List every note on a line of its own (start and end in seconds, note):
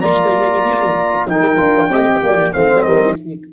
0.00 1.26 A#3
0.00 1.29 F4
0.00 1.26 D5
0.00 1.27 A#5
1.26 1.58 D#4
1.26 1.56 D#4
1.26 1.90 A#4
1.26 2.53 G5
1.56 1.88 D4
1.56 1.88 F4
1.88 2.19 C4
1.88 2.53 G4
1.88 2.21 D#5
2.22 2.54 A#3
2.22 2.54 D5
2.53 2.85 A3
2.53 3.16 C4
2.53 2.85 C5
2.53 2.82 F5
2.82 3.16 G3
2.82 3.16 A#4
2.82 3.14 D#5